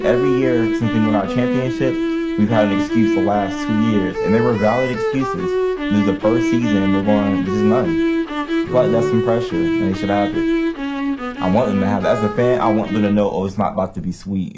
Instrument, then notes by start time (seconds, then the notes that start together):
viola
0.00 F#4
0.41 E4
0.81 D4
1.24 B3
1.65 E4
2.48 D4
2.88 E4
3.34 D4
4.14 A4
4.55 B4
4.94 A4
5.19 G4
5.38 F#4
5.76 D4
6.22 E4
6.61 D4
7.03 C#4
7.46 F#4
7.84 E4
8.28 D4
8.47 E4
8.66 F#4
9.50 E4
9.93 D#4
10.33 E4
10.75 C#4
11.17 B3
11.35 C#4
11.58 B3
12.01 G#4
12.38 F#4
12.62 E4
12.84 D#4